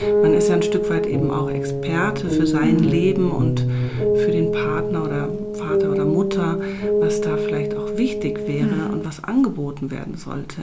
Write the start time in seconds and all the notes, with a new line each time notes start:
0.00 G#3
1.12 C#3
2.26 D#3
2.84 C#3
3.38 B2
3.99 G#3
5.67 G3
6.80 G#3